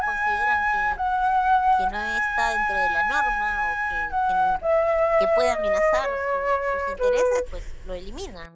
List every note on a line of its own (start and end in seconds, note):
0.00 0.94 G#5
0.96 1.91 F#5
1.91 4.10 G#5
4.10 4.57 F#5
4.61 5.54 E5
5.54 6.01 D#5
6.02 6.96 C#5
6.98 7.45 B4